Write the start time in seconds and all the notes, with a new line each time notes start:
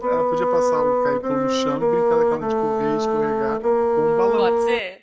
0.00 B3
1.21 C4
1.79 A#3
2.40 A3
3.62 A#3